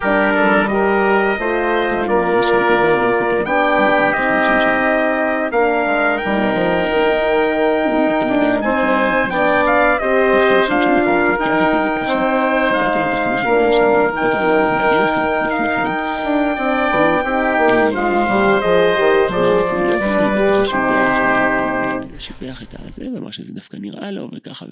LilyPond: <<
  \new Staff \with { instrumentName = "trumpet" } { \time 4/4 \tempo 4 = 87 ais'4 dis''2 d''4~ | d''4 g''4 dis''2 | f''4 g''2.~ | g''8 gis''4 g''8 f''8 dis''4 f''8~ |
f''8 g''2 f''4.~ | f''8 g''2 f''8 g''4~ | g''2 f''4 dis''4 | d''2 c''2 | }
  \new Staff \with { instrumentName = "oboe" } { \time 4/4 g'8 a'8 ais'4 c''4 ais'4~ | ais'4 g'2. | ais'1~ | ais'8 c''4 d''4 c''4. |
ais'4. c''2 ais'8~ | ais'1 | d''4 g'4 c''2~ | c''4 b'4 g'2 | }
  \new Staff \with { instrumentName = "horn" } { \time 4/4 d'4 g'4 f'2~ | f'4 d'4 dis'2 | d'4 dis'2.~ | dis'4. d'4 g'4 f'8~ |
f'8 dis'2. d'8~ | d'8 dis'2.~ dis'8 | d'4 dis'4 f'8 g'8 gis'8 g'8 | gis'8 f'8 d'8 g'8 dis'2 | }
  \new Staff \with { instrumentName = "bassoon" } { \time 4/4 g2 a4 ais4~ | ais4 b4 c'2 | ais8 gis8 g8 f8 dis4. dis'8 | d'8 c'4 b4 c'4 d'8~ |
d'8 dis'4 c'4 gis4 ais8~ | ais8 dis2 dis'4 d'8 | c'8 b8 c'8 ais8 gis8 g8 f8 dis8 | f4 g4 c2 | }
>>